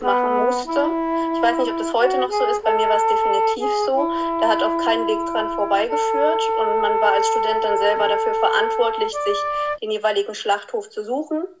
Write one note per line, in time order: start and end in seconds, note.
0.01 0.64 B3
0.64 1.94 E4
1.96 2.27 F#4
2.27 2.60 G#4
2.62 3.56 A4
3.56 3.89 G#4
3.91 5.87 E4
5.87 9.12 A4
9.12 9.76 D5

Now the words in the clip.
machen musste. Ich weiß nicht, ob das heute noch so ist. Bei mir war es definitiv so. Da hat auch kein Weg dran vorbeigeführt und man war als Student dann selber dafür verantwortlich, sich den jeweiligen Schlachthof zu suchen.